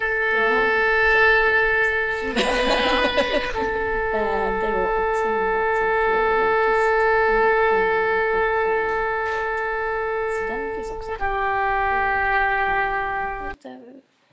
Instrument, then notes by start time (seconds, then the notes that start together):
oboe
0.00 A4
2.35 B4
3.53 A4
11.19 G4